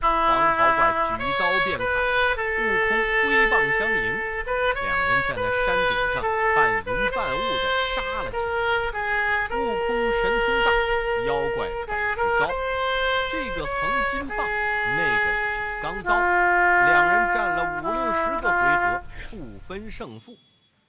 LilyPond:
\new Staff \with { instrumentName = "oboe" } { \time 4/4 \tempo 4 = 101 e'2 cis''4 b'4 | a'2.~ a'8 b'8 | cis''4 b'4. a'4 b'8 | c''2 ais'4 gis'4 |
ais'1 | gis'8 ais'8 c''2 cis''4 | gis'2. f'4~ | f'2 e'4 f'4 | }